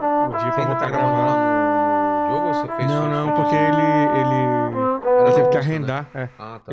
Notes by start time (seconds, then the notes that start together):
0.00 D4
0.32 E4
0.92 D4
2.67 E4
3.24 D4
4.71 C4
5.03 B3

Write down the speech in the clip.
o dia Você pra voltar tá a gravando gravar. lá no, no Diogo ou você fez Não, não, porque ele. ele... Era ele teve que Augusta, arrendar, é. Ah, tá.